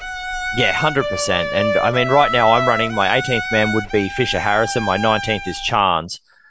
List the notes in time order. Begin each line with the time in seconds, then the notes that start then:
0.00 F#5
0.99 D5
1.94 E5
2.89 F#5
3.88 G5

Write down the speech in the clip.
Yeah, hundred percent. And I mean, right now I'm running my 18th man would be Fisher Harrison. My 19th is Chance.